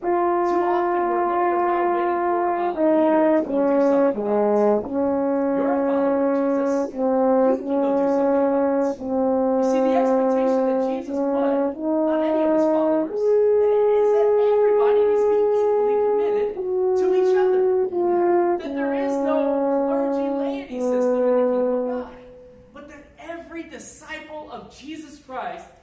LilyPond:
\new Staff \with { instrumentName = "horn" } { \time 4/4 \tempo 4 = 87 f'1 | dis'4 cis'4 gis4 cis'4~ | cis'2 c'4 cis'4~ | cis'4 c'2. |
cis'4 dis'2 gis'4~ | gis'1 | fis'2 f'4 cis'4~ | cis'2 b2 | }